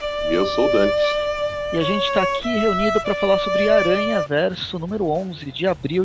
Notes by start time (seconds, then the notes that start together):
0.00 D5
1.80 C#5
2.43 E5
3.04 D5